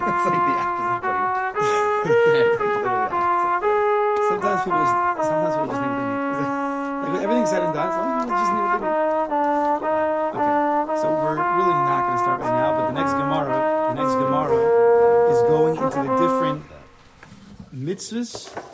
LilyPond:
\new Staff \with { instrumentName = "trombone" } { \time 4/4 \tempo 4 = 116 f'2 fis'4 gis'4 | ais'4 gis'8 fis'8 f'4 gis'4~ | gis'8 fis'8 f'4 dis'4 cis'4~ | cis'2 dis'4 e'4 |
f'4 dis'4 d'4 dis'4 | d'4 dis'4 f'2 | dis'4 cis'4 dis'4 c'4 | ais2~ ais8 c'16 cis'16 c'4 | }